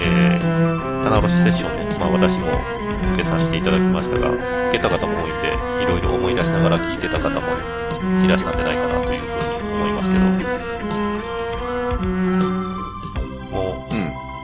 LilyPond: \new Staff \with { instrumentName = "cello" } { \time 4/4 \tempo 4 = 150 f4 e4 c4 f4 | ais8 gis8 fis4 b8 ais8 gis8 fis8 | e4 fis4 b,4 b4 | ais8 gis8 ais4 b4 b,4 |
e4 e'8 dis'8 cis'8 b8 ais4 | fis4 b2 ais4 | gis4 fis4 b8 ais8 gis4 | ais4 b4 fis2 | }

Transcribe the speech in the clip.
えー、棚卸しセッションね、まあ私も受けさせていただきましたが、受けた方も多いんで、いろいろ思い出しながら聞いてた方もね、いらしたんじゃないかなというふうに思いますけど。もう、うん、